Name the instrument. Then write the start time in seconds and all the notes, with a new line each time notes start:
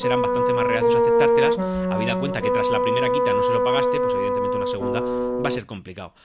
bassoon
0.00 B3
0.79 A#3
1.56 F#3
2.39 B3
4.77 B2